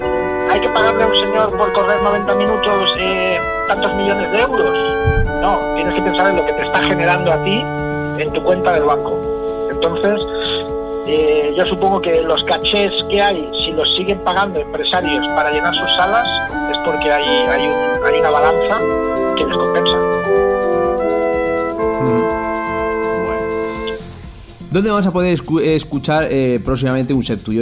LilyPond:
<<
  \new Staff \with { instrumentName = "trumpet" } { \time 4/4 \tempo 4 = 80 b'2 cis''4 d''4 | e''4 fis''4 g''4 fis''4~ | fis''2. e''4~ | e''1~ |
e''1 | fis''4 g''4 fis''4 g''4 | e''2 d''2 | e''4 c''2. | }
  \new Staff \with { instrumentName = "horn" } { \time 4/4 fis'4 b'4 ais'4 b'4 | a'1~ | a'1~ | a'1~ |
a'1~ | a'2. b'4~ | b'4 e'4 a'4 g'8 f'8 | e'1 | }
  \new Staff \with { instrumentName = "trombone" } { \time 4/4 d'2 fis'2 | e'4 d'4 cis'4 d'4~ | d'2. cis'4~ | cis'1~ |
cis'1 | d'4 e'4 d'2 | b4 c'2 b4~ | b4 a2. | }
  \new Staff \with { instrumentName = "tuba" } { \time 4/4 b4 g4 fis4 b4 | cis'4 b4 a4 d'4~ | d'4 d2 a4~ | a1~ |
a1 | d'4 cis'4 d'4 b4 | a8 gis8 a8 g8 f4 g4 | gis4 a2. | }
>>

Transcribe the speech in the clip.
¿hay que pagarle a un señor por correr 90 minutos eh, tantos millones de euros? No, tienes que pensar en lo que te está generando a ti en tu cuenta del banco. Entonces, yo supongo que los cachés que hay, si los siguen pagando empresarios para llenar sus salas, es porque hay, hay, un, hay una balanza que les compensa. Bueno. ¿Dónde vamos a poder escuchar eh, próximamente un set tuyo?